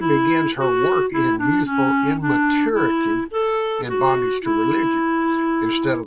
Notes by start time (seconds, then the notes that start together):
0.00 E4
0.57 F#4
1.10 E4
1.38 D4
1.65 C#4
2.19 D4
2.72 E4
3.30 A4
3.87 F#4
4.41 E4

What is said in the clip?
begins her work in youthful immaturity in bondage to religion instead of